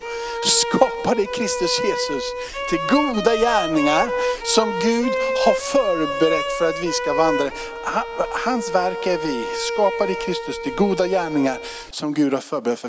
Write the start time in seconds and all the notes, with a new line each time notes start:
0.00 A#4
1.24 B4
2.52 C#5
3.13 D#5
3.74 C#5
4.06 B4
4.40 A#4
5.01 C5
5.59 C#5
6.84 B4
7.49 A#4